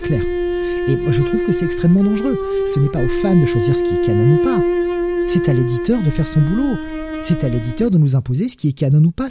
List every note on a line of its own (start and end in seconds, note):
0.00 1.97 F4
1.99 2.95 G4
2.95 5.90 F4
5.90 7.87 D#4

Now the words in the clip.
clair. Et moi, je trouve que c'est extrêmement dangereux. Ce n'est pas aux fans de choisir ce qui est canon ou pas. C'est à l'éditeur de faire son boulot. C'est à l'éditeur de nous imposer ce qui est canon ou pas.